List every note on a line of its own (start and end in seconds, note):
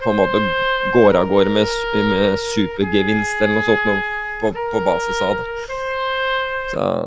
0.00 1.10 C5
1.10 2.80 A#4
2.81 4.51 G#4
4.54 5.67 A#4
5.68 6.77 C5